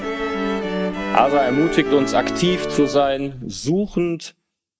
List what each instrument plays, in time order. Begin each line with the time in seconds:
0.00 cello A3, viola C#4, violin A4 E5
0.33 cello G3
0.60 cello F#3, viola D4, violin D5
0.93 cello G3, violin B4 E5
1.23 cello A3, violin A4 F#5
1.53 violin G4
1.83 cello A2, viola C#4, violin E5
2.17 violin F#4
2.43 cello D3, viola A3, violin D5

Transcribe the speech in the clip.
Asa ermutigt uns aktiv zu sein, suchend